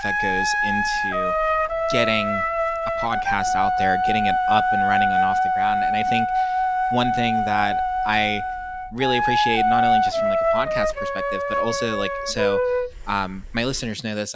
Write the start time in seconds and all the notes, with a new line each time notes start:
0.00 G#5
1.11 D#5
1.68 E5
3.09 F#5
3.24 G5
3.35 F#5
8.99 G#5
9.55 F#5
10.11 E5
10.64 D#5
10.95 C#5
12.35 B4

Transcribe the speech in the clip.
that goes into getting a podcast out there, getting it up and running and off the ground. And I think one thing that I really appreciate, not only just from like a podcast perspective, but also like so um, my listeners know this.